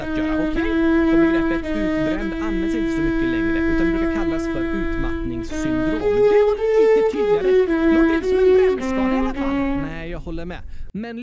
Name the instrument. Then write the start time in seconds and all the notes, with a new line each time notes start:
viola
0.00 D#4
0.55 E4
1.63 D#4
2.19 E4
5.50 D#4
5.99 G#4
6.57 A4
7.13 G#4
7.40 F#4
7.67 E4
8.21 F#4
8.78 C4
9.35 C#4